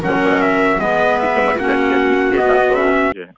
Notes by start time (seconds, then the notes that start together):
0.00 F#3 C#4 A#4 F#5
0.41 E5
0.78 G#3 B3 B4 D#5
1.19 E5
1.56 A#3 C#4 F#4 F#5
2.35 B3 D#5
2.74 C#4 E5